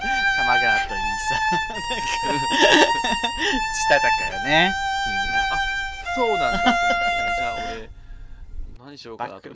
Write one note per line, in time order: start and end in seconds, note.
0.00 0.86 G5
0.89 1.74 A5
1.74 3.44 A#5
3.44 4.30 A5
4.31 6.02 G5
6.05 7.76 F5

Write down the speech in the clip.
玉川といいさなんかしたたかよねみんな。あそうなんだと思って、えーじゃあ俺何しようかなと。